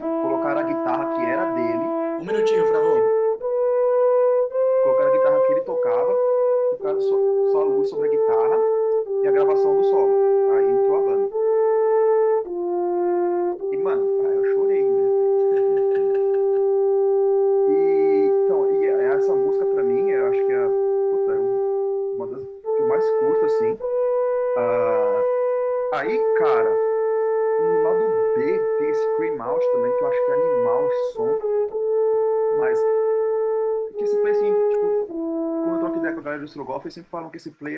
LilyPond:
\new Staff \with { instrumentName = "horn" } { \time 4/4 \tempo 4 = 53 e'2 a'4 b'4 | c''4 b'4 g'4 a'4 | g'2 a'4 f'4 | g'1~ |
g'1 | a'4 b'2 a'4~ | a'2 b'4. a'16 gis'16 | a'2 gis'4 e'4 | }